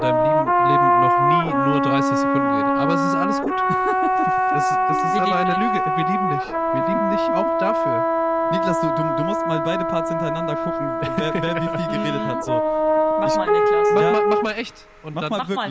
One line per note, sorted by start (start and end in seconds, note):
0.00 0.46 D#4
0.46 1.46 F4
1.47 3.47 C#4
3.47 6.47 F#4
6.49 12.46 E4
12.46 13.46 D#4
13.46 14.46 G#4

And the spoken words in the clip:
deinem Leben, Leben noch nie nur 30 Sekunden geredet. Aber es ist alles gut. es, es ist aber eine dich. Lüge. Wir lieben dich. Wir lieben dich auch dafür. Niklas, du, du, du musst mal beide Parts hintereinander gucken, wer, wer wie viel geredet hat. So. Mach ich, mal, Niklas. Mach, ja. mal, mach mal echt. Und mach, dann, mal, mach mal,